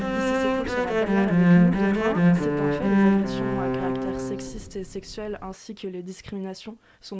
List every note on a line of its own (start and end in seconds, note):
0.00 0.65 C4
0.67 0.88 B3
0.88 1.07 A3
1.07 1.28 G3
1.29 1.72 F3
1.74 1.95 G3
1.95 2.15 A3
2.15 2.37 F3
2.39 2.81 D3
2.81 3.23 G3
3.23 4.52 C3